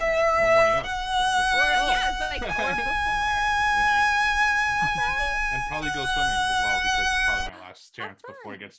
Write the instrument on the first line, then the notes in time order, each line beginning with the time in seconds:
violin
0.00 E5
0.83 F#5
2.48 G#5
5.81 F#5